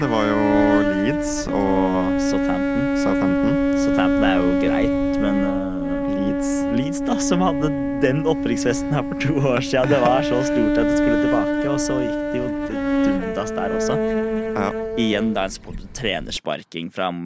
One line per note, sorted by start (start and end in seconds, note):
0.01 1.45 D4
1.47 9.82 C#4
9.82 12.70 D4
12.71 13.19 C#4
13.19 15.35 A3